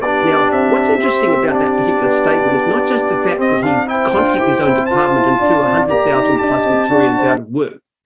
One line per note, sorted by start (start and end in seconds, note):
0.00 0.50 B3
0.00 1.00 D4
0.00 3.88 G4
0.00 0.51 D5
0.51 2.01 C4
0.51 1.51 E5
1.00 1.48 C4
1.48 3.36 D4
1.48 3.40 D5
2.02 3.39 B3
3.36 3.61 C4
3.36 4.14 C4
3.36 3.62 D#5
3.62 3.87 D4
3.62 3.87 F5
3.87 4.12 E4
3.87 5.38 C5
3.87 4.86 G5
4.12 4.38 D4
4.12 4.37 F4
4.38 4.63 E4
4.38 4.64 G4
4.65 4.90 C4
4.65 4.90 E4
4.86 5.88 F4
4.86 5.13 F4
4.86 5.86 A5
5.13 5.38 E4
5.38 5.62 D4
5.38 6.38 D5
5.62 5.87 C4
5.88 6.13 A#3
5.88 6.88 G4
5.88 6.37 A#5
6.13 6.38 D#4
6.37 6.64 D4
6.37 6.90 D#5
6.37 7.37 A5
6.64 6.88 C4
6.88 7.37 D4
6.88 7.37 F#4
6.88 7.15 D5
7.17 7.37 C5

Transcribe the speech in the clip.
Now, what's interesting about that particular statement is not just the fact that he contradicted his own department and threw 100,000 plus Victorians out of work